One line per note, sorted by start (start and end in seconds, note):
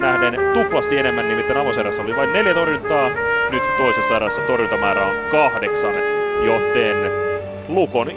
0.00 0.35 F4
0.37 0.69 G4
0.69 2.10 G#4
2.10 2.80 A#4
2.83 3.15 G#4
3.15 3.50 A#4
3.51 4.22 C5
4.25 5.65 A#4
5.65 7.41 G#4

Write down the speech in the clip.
nähden tuplasti enemmän, nimittäin avoserässä oli vain neljä torjuntaa, nyt toisessa erässä torjuntamäärä on kahdeksan, joten Lukon